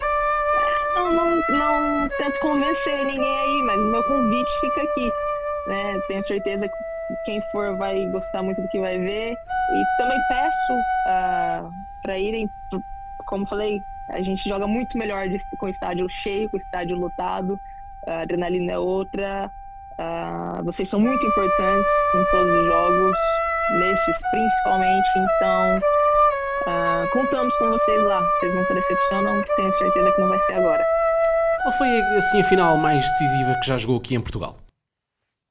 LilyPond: \new Staff \with { instrumentName = "flute" } { \time 4/4 \tempo 4 = 57 d''4 e''4 cis''4 d''4~ | d''2 e''2~ | e''4 fis''2 g''4~ | g''1~ |
g''1 | d''2 e''4 fis''4 | e''8 d''8 cis''4 d''4 cis''4 | d''4 e''4 fis''2 | }